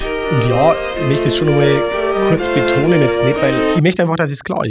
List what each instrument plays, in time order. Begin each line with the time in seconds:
0.00 cello D#4, viola G4, violin A#4 D#5
0.24 cello D4
0.48 cello C4, violin C5
0.72 cello A#3
0.95 cello A3, viola F4
1.43 cello A#3, violin A#4 D5
1.91 cello A3, viola G4
2.11 cello G3, violin D#5
2.35 cello A3, viola F4, violin C5 F5
2.82 cello A#3, violin A#4 D5
3.35 cello C4, viola D#4, violin D#5
3.55 violin A4